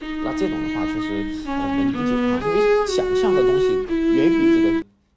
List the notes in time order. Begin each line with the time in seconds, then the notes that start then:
0.01 D#4
1.45 C#4
1.94 B3
2.41 G#4
2.88 F#4
3.89 E4